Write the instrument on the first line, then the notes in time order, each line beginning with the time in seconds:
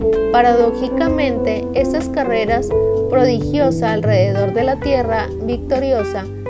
tuba
0.00 A3
0.44 B3
0.90 C4
1.34 B3
1.79 C4
2.25 F#3
2.45 G#3
2.68 A3
3.11 D3
3.60 E3
4.03 A2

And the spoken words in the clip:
Paradójicamente, estas carreras prodigiosa alrededor de la Tierra victoriosa,